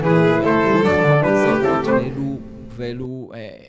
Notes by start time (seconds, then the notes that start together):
0.00 E3 E4 G#4 B4
0.42 A3 A4 C5
0.63 G3
0.83 F#3 D4 D5
1.02 D3
1.22 G3 G4 B4
1.45 A3
1.61 C4 E4 A4
1.83 A3 C4 B4
1.91 C5